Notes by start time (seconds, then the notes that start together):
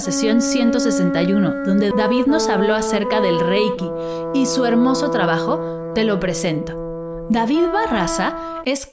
0.00 C#4
1.88 B3
2.27 A3
3.01 B3
3.76 E3
7.52 E4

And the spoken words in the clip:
sesión 161, donde David nos habló acerca del Reiki y su hermoso trabajo, te lo presento. David Barraza es